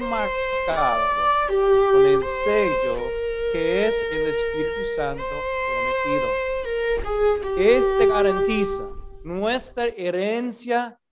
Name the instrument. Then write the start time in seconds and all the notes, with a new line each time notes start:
viola
0.00 C5
0.75 D5
1.48 G4
2.21 C5
2.97 A#4
5.18 C5
6.65 A#4
7.04 G#4
7.42 G4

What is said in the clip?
marcados con el sello que es el Espíritu Santo prometido. Este garantiza nuestra herencia